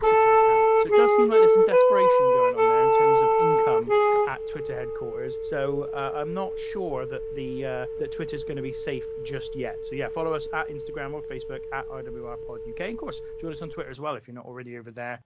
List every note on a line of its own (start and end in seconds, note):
0.01 0.87 A4
0.88 1.28 G#4
1.28 1.69 A4
1.69 2.54 B4
2.54 3.83 A4
3.86 4.27 G#4
4.27 13.92 A4